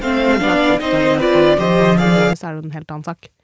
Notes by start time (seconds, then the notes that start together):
0.00 A3 C4 C5 F5
0.39 B3 D4 D5
0.79 C4 D#4 C5 D#5
1.17 F4 B4 D5
1.57 F3 G4 C5 D#5
1.97 G#4 D5 F5